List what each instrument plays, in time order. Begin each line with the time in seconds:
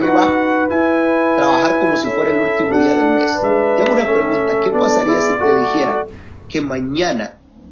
0.00 tuba D#4, trombone F#4, horn B4, trumpet F#5
0.68 trombone E4, tuba E4, trumpet G#5
2.03 tuba C#4, horn A4, trumpet E5
2.69 trombone D4, tuba D4, trumpet F#5
3.34 horn B4
3.41 tuba G#3, trumpet E5
4.04 tuba A3, trombone C#4, horn A4
4.71 tuba B3, trombone D4, trumpet D5
5.04 trombone E4, horn G#4
5.39 tuba A3, trombone F#4, horn A4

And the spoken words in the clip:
iba trabajar como si fuera el último día del mes. Te hago una pregunta, ¿qué pasaría si te dijeran que mañana